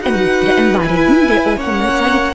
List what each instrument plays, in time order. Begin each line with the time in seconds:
0.00 cello D#4, viola F#4, violin B4 F#5
0.79 viola E4, cello E4, violin G#5
1.56 cello A#3, viola C#4, violin C#5 F#5